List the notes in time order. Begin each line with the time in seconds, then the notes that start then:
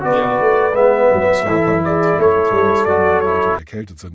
0.00 B3 F#4 B4 D5
0.39 A3
0.73 G#3 B3 E5
1.12 F#3
1.46 E3 E4 A4
1.84 G#4 D5
2.18 A3 A4 C#5
2.51 G3
2.85 F#3 F#4 D5
3.20 E4 C#5